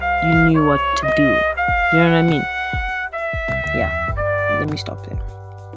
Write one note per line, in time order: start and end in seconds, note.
0.00 0.52 F5
0.54 1.02 C#5
1.02 1.54 D#5
1.56 2.05 F5
2.05 3.09 F#5
3.12 4.15 E5
4.16 4.64 D5